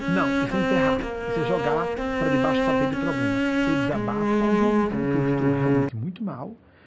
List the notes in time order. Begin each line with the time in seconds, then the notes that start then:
0.00 C#4
0.49 C4
1.01 A#3
1.97 C4
2.93 C#4
3.93 G#3
4.91 C#3